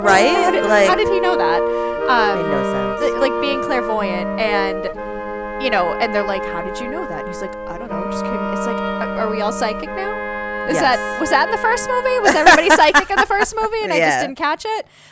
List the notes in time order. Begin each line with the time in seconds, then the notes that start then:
0.00 A3 F4 C5 F5
0.51 D#5
1.00 A#3 A#4 D5
1.96 D#3 G4 D#5
2.45 G3
2.97 A#3 F4 D5
3.45 G#3
3.96 G3 D#4 D#5
4.43 D#3
4.92 G#3 G#4 C5
7.87 G3 A#4 D#5
9.83 G#3 G#4 C5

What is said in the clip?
Right? how, did, Like- how did he know that? Um, Made no sense. th- like being clairvoyant and you know, and they're like, how did you know that? And he's like, I don't know, it just came. It's like, are, we all psychic now? Is Yes. that was that in the first movie? Was everybody psychic in the first movie, and I just didn't catch it?